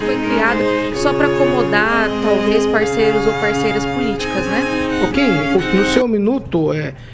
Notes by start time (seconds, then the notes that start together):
0.00 G#3 C4 D#4 G#4
0.22 C#4 A#4
0.45 D#4 G#4 C5
0.93 C#3 F4 C#5
1.85 G#3 C4 D#5
2.78 C#3 C#4 F5
4.18 C4 D#4 G#5
4.43 C#4
4.65 D#4
4.89 F#5
5.12 C#4 F5
5.58 C4 D#4 F#5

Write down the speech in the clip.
foi criada só para acomodar talvez parceiros ou parceiras políticas, né? Ok, no seu minuto é,